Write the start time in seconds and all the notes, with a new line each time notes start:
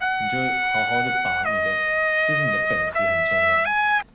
0.00 F#5
1.44 D#5
2.94 E5
3.65 G#5